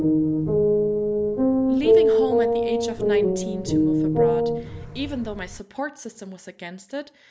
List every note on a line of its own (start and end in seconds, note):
0.00 0.46 D#3
0.46 1.37 G#3
1.37 1.82 C4
1.84 2.30 A3
2.30 2.98 A#3
2.99 3.22 G#3
3.22 3.67 F#3
3.68 4.13 D#3
4.15 4.61 A#3